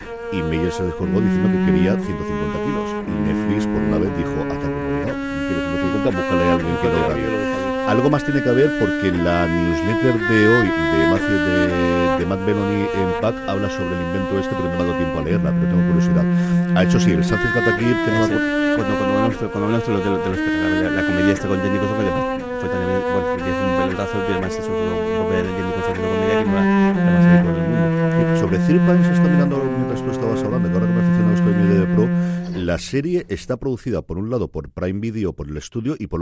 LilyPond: \new Staff \with { instrumentName = "cello" } { \time 4/4 \tempo 4 = 59 ais4 fis4 gis4 gis,4 | cis4 cis'4 c'8 ais8 c'4 | d'4 e'4 f'8 e'8 d'8 c'8 | ais4 c'2 f4~ |
f4 f'8 e'8 d'8 c'8 ais4 | dis'8 d'8 c'4 b4 c'8 ais8 | a4 ais8 a8 g8 f8 e4 | f4 c4 f2 | }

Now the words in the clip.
y Meyer se descolgó diciendo que quería 150 kilos. Y Netflix, por una vez, dijo, hasta que hemos llegado. ¿Quién quiere 150? Búscale a alguien que lo pague. Algo más tiene que haber porque la newsletter de hoy de, de, de Matt Belloni en PAC habla sobre el invento este, pero no me ha dado tiempo a leerla, pero tengo curiosidad. Ha hecho sí, el Sánchez Gatakib, que no me acuerdo cuando cuando nuestro cuando nuestro de, de los la, la, comedia está con Jenny Nicholson que además fue también bueno un día fue un pelotazo y además eso solo por ver a Jenny Nicholson haciendo comedia que no era lo más habitual del mundo. Sí sobre Pine se está mirando mientras tú estabas hablando que ahora que me he aficionado esto de mi de Pro la serie está producida por un lado por Prime Video por el estudio y por